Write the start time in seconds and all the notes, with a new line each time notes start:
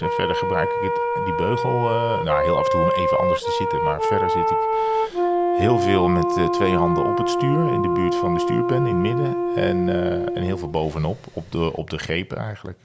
0.00 A#4
2.26 C5
3.41 A#4
3.95 A4
5.09 F4